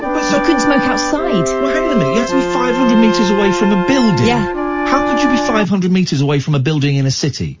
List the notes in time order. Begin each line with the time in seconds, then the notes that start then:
0.00 B3 D4 D5 G5
1.15 C4 G4 C5 E5
2.27 F3 F4 A5
3.43 F4
4.53 D4 D5 G#5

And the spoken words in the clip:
Well, but so you couldn't smoke outside. Well, hang on a minute. You have to be 500 metres away from a building. Yeah. How could you be 500 metres away from a building in a city?